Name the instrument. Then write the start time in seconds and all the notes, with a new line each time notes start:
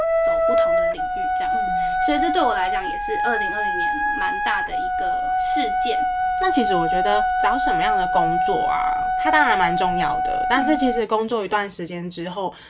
flute
0.00 E5
0.95 F#5
2.80 G#5
4.68 F#5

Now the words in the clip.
走不同的领域这样子，所以这对我来讲也是二零二零年蛮大的一个事件。那其实我觉得找什么样的工作啊，它当然蛮重要的，但是其实工作一段时间之后，